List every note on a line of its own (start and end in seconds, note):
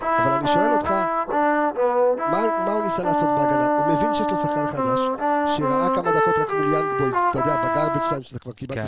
0.01 0.43 E4
0.43 0.84 D4
0.84 1.27 E4
1.31 1.74 D4
1.75 2.17 B3
2.17 3.02 E4
3.02 4.75 D4
4.75 5.18 C4
5.19 5.60 D4
5.60 6.03 C4
6.05 6.48 A4
6.48 7.13 G4
7.13 7.34 F4
7.37 8.18 E4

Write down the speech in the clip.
אבל אני שואל אותך, מה, מה הוא ניסה לעשות בהגנה? הוא מבין שיש לו שחקן חדש, שראה כמה דקות רק מול יאנג בויז, אתה יודע, בגרבג' 2 שאתה כבר קיבלת כן.